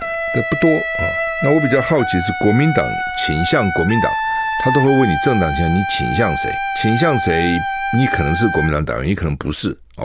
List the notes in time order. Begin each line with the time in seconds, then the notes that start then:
0.00 E5
1.98 F#5
3.89 A5
4.87 G5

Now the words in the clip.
但不多啊。那我比较好奇是国民党倾向国民党，他都会问你政党倾向，你倾向谁？倾向谁？你可能是国民党党员，你可能不是啊。